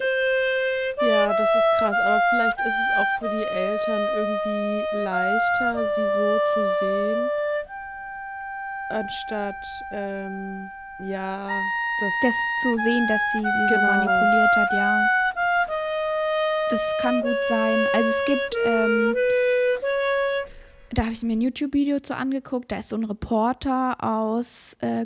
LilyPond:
\new Staff \with { instrumentName = "clarinet" } { \time 4/4 \tempo 4 = 94 c''4. d''8 e''4 f''4 | g''4 dis''2. | f''4 d''2. | g''1~ |
g''2 ais''2 | gis''4 fis''4 f''4 fis''4 | f''8 dis''2~ dis''8 cis''4~ | cis''4 ais'4 b'4 cis''4 | }